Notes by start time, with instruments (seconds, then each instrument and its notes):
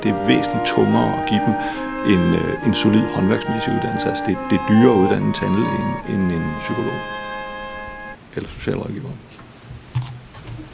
0.00 bassoon D4, clarinet G4, oboe A#4, flute F5
0.49 clarinet F4
0.86 bassoon D#4, clarinet D#4, flute G5
1.30 bassoon D4
1.72 bassoon C4, oboe C5, flute G#5
2.57 bassoon D4, clarinet F4, oboe A#4
3.42 bassoon D#4, clarinet D#4, flute G5
3.93 bassoon D4
4.29 bassoon C4, oboe C5, flute G#5
4.73 bassoon A#3, flute G5
5.16 bassoon G#3, oboe C#5, flute A#5
5.59 bassoon G3
6.01 bassoon G#3, oboe C5, flute G#5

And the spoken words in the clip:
Det er væsentligt tungere at give dem en, øh, en solid håndværksmæssig uddannelse. Altså det, det er dyrere at uddanne en tandlæge end, end en psykolog eller socialrådgiver.